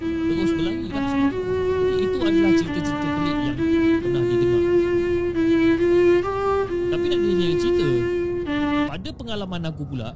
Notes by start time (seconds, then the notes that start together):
0.01 E4
0.90 C#4
1.31 F#4
2.20 E4
2.67 D4
3.58 E4
4.01 F4
5.34 E4
5.78 F4
6.23 G4
6.68 F4
8.45 D4